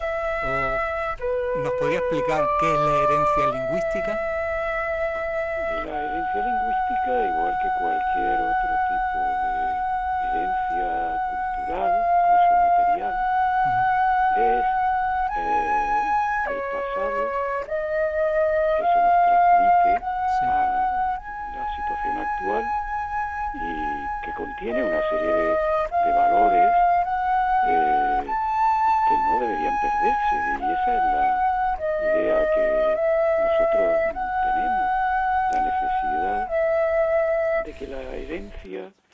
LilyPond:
\new Staff \with { instrumentName = "flute" } { \time 4/4 \tempo 4 = 51 e''4 b'4 d''4 e''4~ | e''4 fis''2.~ | fis''2 f''4 fis''4~ | fis''4 gis''4 cis''4 dis''4 |
f''4 fis''4 gis''2~ | gis''4 dis''4 f''4 fis''4 | a''4 gis''4 fis''4 dis''4 | e''4 fis''2 e''4 | }